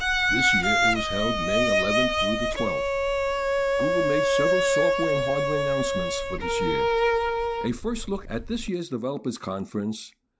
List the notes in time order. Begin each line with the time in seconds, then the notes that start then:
0.00 F#5
0.63 F5
0.95 D#5
2.55 C#5
6.40 A#4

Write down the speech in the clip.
This year it was held May 11th through the 12th. Google made several software and hardware announcements for this year. A first look at this year's developers conference,